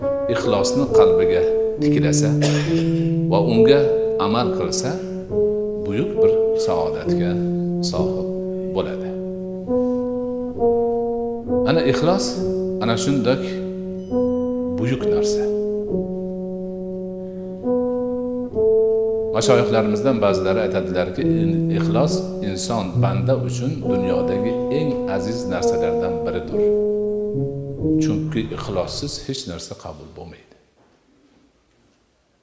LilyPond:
\new Staff \with { instrumentName = "tuba" } { \time 4/4 \tempo 4 = 68 cis'8 b8 a4 d4 e4 | a4 fis4 gis4 a4 | f4 fis2 b4 | ais4 b4 fis2 |
b4 gis4 fis2 | b4 a4 gis4 fis4 | e4 fis4 b,4 b4~ | b4 ais4 gis4 cis8 dis8 | }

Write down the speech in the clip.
ixlosni qalbiga tiklasa va unga amal qilsa buyuk bir saodatga sohib bo'ladi. Ana ixlos ana shundoq buyuk narsa. Mashoyihlarimizdan ba'zilari aytadilarki ixlos inson banda uchun dunyodagi eng aziz narsalardan biridir. Chunki ixlossiz hech narsa qabul bo'lmaydi.